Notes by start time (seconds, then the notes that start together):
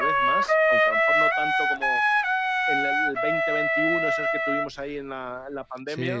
0.00 C#5
0.47 D#5
0.91 E5
1.31 F#5
1.80 G#5
2.23 F#5
3.15 E5